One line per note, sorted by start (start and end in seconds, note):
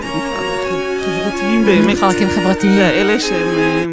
0.00 0.65 A#3
0.00 0.32 C#4
0.00 0.99 C#5
0.00 0.64 A#5
0.34 1.30 F#4
0.64 1.93 C#4
0.64 1.91 G#5
0.99 1.31 D#5
1.31 2.57 F4
1.31 1.62 C#5
1.62 1.94 B4
1.93 2.57 D4
1.93 3.21 A#4
1.93 2.58 A#5
2.57 3.85 D#4
2.57 3.20 D#4
2.57 3.21 F#5
3.20 3.84 C4
3.20 3.85 G#4
3.20 3.85 G#5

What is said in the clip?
זה נקרא, זה חב- חברותיים באמת. חלקים חברתיים. זה האלה שהם, אה,